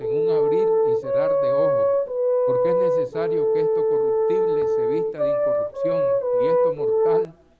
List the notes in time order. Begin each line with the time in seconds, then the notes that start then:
0.00 A4
1.03 C#5
2.06 B4
3.12 A4
5.17 D5
5.72 C#5
6.21 B4
6.76 A4